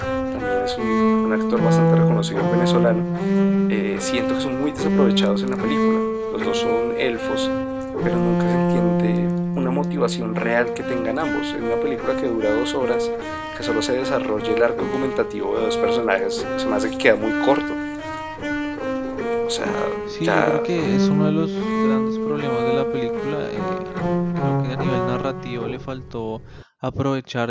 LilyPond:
\new Staff \with { instrumentName = "double bass" } { \time 4/4 \tempo 4 = 75 c'8 b8 a4 e4 f4 | g4 c'4 g4 a4 | ais4 c'4 f2~ | f4 ais8 c'8 d'8 ais8 c'8 d'8 |
ais8 dis'8 d'8 c'8 ais8 gis4 ais8~ | ais8 c'4 d'4 dis'8 d'8 c'8 | ais8 gis4 ais8 g4 a4 | ais4 gis8 fis8 f8 cis8 fis4 | }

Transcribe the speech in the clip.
también es un, un actor bastante reconocido, el venezolano. Eh, siento que son muy desaprovechados en la película. Los dos son elfos, pero nunca se entiende una motivación real que tengan ambos. En una película que dura dos horas, que solo se desarrolle el arco argumentativo de dos personajes, se me hace que queda muy corto. O sea, Sí, yo creo que es uno de los grandes problemas de la película. eh, creo que a nivel narrativo le faltó aprovechar